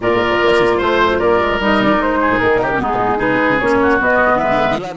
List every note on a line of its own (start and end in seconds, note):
0.01 0.41 A#2
0.01 1.60 F4
0.01 0.77 A#4
0.01 0.80 D5
0.41 0.81 A#3
0.77 1.20 A3
0.77 1.17 C5
0.77 1.19 C5
1.19 1.40 A#3
1.19 2.19 A#4
1.19 1.59 D5
1.41 1.59 G#3
1.59 1.97 G3
1.59 2.70 D#4
1.59 1.82 D#5
1.82 2.02 D5
1.97 2.37 G#3
1.97 2.38 C5
2.20 2.60 G#4
2.38 2.80 D#3
2.38 2.78 A#4
2.62 2.82 G4
2.71 2.79 C#4
2.79 3.60 G#3
2.79 3.17 B3
2.79 3.18 D#4
2.79 3.20 G#4
3.17 3.57 D#4
3.17 3.78 G#4
3.17 3.59 B4
3.59 4.00 A#3
3.59 3.99 C#4
3.59 3.99 C#5
3.82 4.39 F#4
3.99 4.79 B3
3.99 4.40 B3
3.99 4.38 D#5
4.38 4.79 G#3
4.38 4.79 B4
4.38 4.78 E5